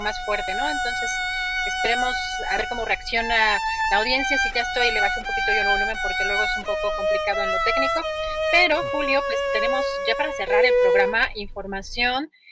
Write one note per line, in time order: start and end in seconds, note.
0.00 3.14 F#5
3.16 4.17 A5
4.17 4.52 G5
4.53 5.23 F#5
5.24 5.93 G5
5.93 6.63 F#5
6.65 7.32 D#5
7.32 8.00 E5
8.00 8.70 D#5
8.74 10.46 C#5
10.46 11.16 B4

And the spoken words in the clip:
más fuerte, ¿no? Entonces, esperemos a ver cómo reacciona la audiencia. Si ya estoy, le bajé un poquito yo el volumen porque luego es un poco complicado en lo técnico. Pero, ah. Julio, pues tenemos ya para cerrar el programa información